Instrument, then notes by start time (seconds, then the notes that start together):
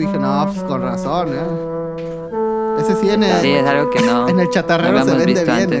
bassoon
0.00 G3
0.53 F#3
1.15 E3
2.30 A3
3.42 B3
4.59 E3